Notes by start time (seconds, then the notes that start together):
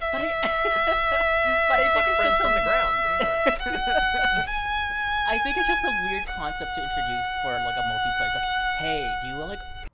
0.00 E5
3.59 F#5
4.47 G#5
6.27 F#5